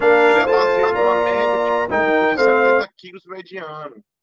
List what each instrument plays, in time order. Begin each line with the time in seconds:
0.00 tuba A#3, trombone D4, horn A#4, trumpet F5
0.43 tuba A3, trombone F4, horn C5, trumpet A5
0.94 tuba A#3, horn D5, trumpet A#5
1.89 trombone D#4, tuba D#4, horn A#4, trumpet G5
2.35 tuba A3, trombone C4, horn C5, trumpet F5